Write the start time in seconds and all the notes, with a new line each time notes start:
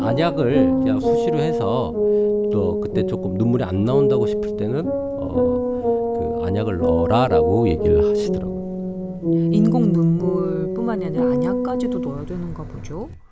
0.00 C#4
0.53 C4
1.02 A#3
1.92 G#3
2.93 F#3
3.88 G#3
4.83 C#4
5.34 B3
5.82 A#3
6.80 B3
7.29 A#3
7.78 G#3
8.25 F#3
9.22 E3
10.19 F#3
11.15 B3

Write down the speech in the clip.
안약을 어. 그냥 수시로 해서 또 그때 조금 눈물이 안 나온다고 싶을 때는 어 그 안약을 넣어라라고 얘기를 하시더라고요. 음, 인공 눈물뿐만이 아니라 안약까지도 넣어야 되는가 보죠. 네.